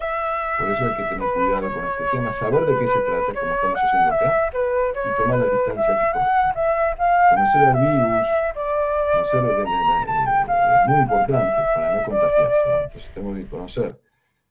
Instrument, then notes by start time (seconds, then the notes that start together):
flute
0.00 E5
1.19 B4
1.61 C#5
2.52 B4
3.34 C#5
3.74 F#5
4.10 E5
4.53 B4
4.94 C#5
5.32 B4
5.76 E5
6.12 F#5
6.54 E5
6.98 F5
7.36 G5
7.73 E5
8.55 D5
9.64 A#5
10.06 A5
10.25 G5
10.47 F5
10.87 G5
11.07 F5
11.30 E5
12.10 D5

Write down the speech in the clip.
Por eso hay que tener cuidado con este tema, saber de qué se trata, como estamos haciendo acá, y tomar la distancia que corresponde. Conocer al virus Conocer eh, es muy importante para no contagiarse. Bueno, entonces tenemos que conocer,